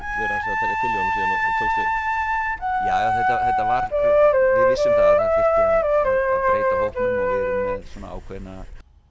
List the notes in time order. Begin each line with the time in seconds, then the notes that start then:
0.00 G#5
0.42 A5
2.59 F#5
3.90 D5
4.32 C5
4.76 D5
5.18 E5
5.82 D5
6.04 C5
6.94 B4